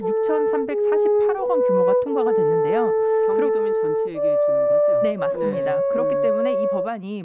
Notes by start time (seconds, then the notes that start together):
0.00 A4
0.67 G#4
1.38 B4
2.06 A4
4.14 D5
5.17 C#5
5.34 B4
5.51 C#5